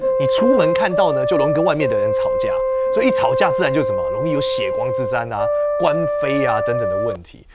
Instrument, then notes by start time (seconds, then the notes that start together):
horn
0.00 C5
0.89 D5
1.79 C5
5.36 D5